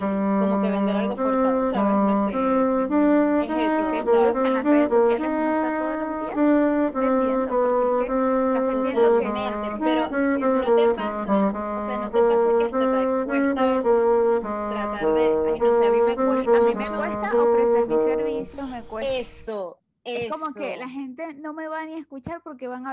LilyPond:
\new Staff \with { instrumentName = "bassoon" } { \time 4/4 \tempo 4 = 104 g2 c'4 g4 | c'4 d'4 dis'4 ais8 c'8 | d'8 ais8 dis'2 d'4 | c'4 b4 c'4. ais8 |
gis4 dis'8 cis'8 c'8 ais8 gis8 g8 | gis4 ais4 c'4 cis'8 c'8 | ais4 gis4 dis4 ais4 | c'8 ais8 gis4 ais4 dis4 | }